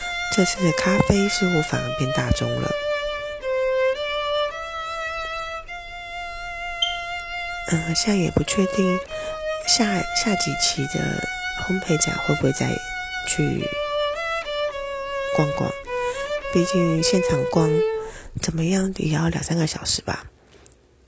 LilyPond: \new Staff \with { instrumentName = "violin" } { \time 4/4 \tempo 4 = 106 f''4 c''4 f''4 dis''4 | d''2 c''4 d''4 | e''2 f''2~ | f''2. cis''4 |
dis''4 f''2 fis''4~ | fis''4 f''4 fis''2 | d''4 e''8 d''8 cis''2 | b'8 cis''16 d''16 cis''4 b'4 a'4 | }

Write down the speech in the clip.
这次的咖啡似乎反而变大众了。嗯，现在也不确定下下几期的烘焙展会不会再去逛逛。毕竟现场逛怎么样也要两三个小时吧。